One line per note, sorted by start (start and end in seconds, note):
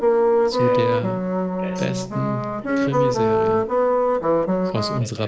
0.00 0.51 A#3
0.51 1.01 B3
1.01 2.07 F#3
2.10 2.62 G#3
2.63 2.89 C#4
2.90 3.13 B3
3.13 3.66 A3
3.67 4.20 B3
4.21 4.46 E3
4.46 4.72 F#3
4.73 5.00 G#3